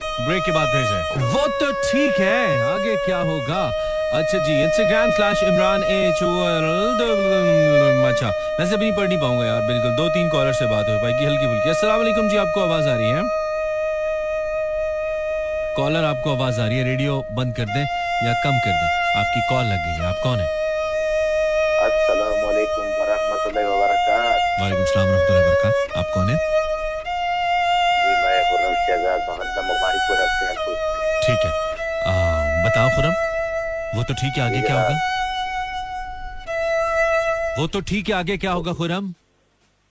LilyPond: \new Staff \with { instrumentName = "violin" } { \time 4/4 \tempo 4 = 51 dis''4 cis''2 dis''4~ | dis''2 d''4 dis''4~ | dis''1~ | dis''2. f''4~ |
f''4 dis''2. | f''4 cis''4 dis''4 f''4~ | f''4 fis''4 dis''4 e''4~ | e''4 fis''2 e''4 | }